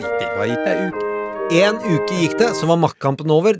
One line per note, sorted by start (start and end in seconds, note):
0.00 0.47 A#3
0.00 0.89 A#4
0.00 0.44 D5
0.00 0.46 F5
0.46 0.91 D#4
0.46 0.90 D#5
0.46 0.92 G5
0.90 1.35 G#3
0.90 2.66 D#4
0.90 1.36 G#4
0.90 1.34 C5
1.34 1.79 G3
1.34 1.81 A#4
1.34 1.78 C#5
1.80 2.23 G#3
1.80 2.22 G#4
1.80 2.23 C5
2.22 2.67 D#3
2.22 2.66 G4
2.22 2.45 A#4
2.45 2.67 C5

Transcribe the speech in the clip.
Var gikk det ei uke. En uke gikk det, så var maktkampen over.